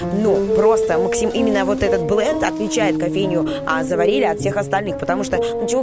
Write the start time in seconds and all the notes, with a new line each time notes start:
0.00 F3
0.25 G3
0.46 A3
0.90 A#3
1.35 C4
1.84 A#3
2.32 D#4
2.77 D#3
3.22 D#4
3.46 C#4
3.69 C4
3.91 G#3
4.39 C#3
4.86 C#4
5.07 C4
5.33 A#3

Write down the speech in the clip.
Ну, просто максим... именно вот этот бленд отличает кофейню а, заварили от всех остальных, потому что, ну чего